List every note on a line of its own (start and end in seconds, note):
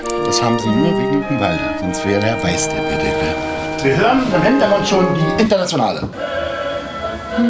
0.00 0.61 A#3
0.00 0.61 F4
0.00 0.61 D5
0.00 1.21 A#5
0.61 1.23 G3
0.61 1.22 G4
0.61 1.85 D#5
1.21 1.54 C4
1.21 4.87 D#4
1.21 1.81 G#5
1.54 1.84 D4
1.81 2.45 D#4
1.81 4.26 A#4
1.81 4.24 G5
2.45 4.26 D#3
4.26 4.55 G#3
4.26 5.15 G#4
4.26 4.89 C5
4.55 4.86 G3
4.87 5.47 F3
4.87 5.17 C#4
4.87 5.47 C#5
5.15 5.47 D#4
5.15 5.45 G4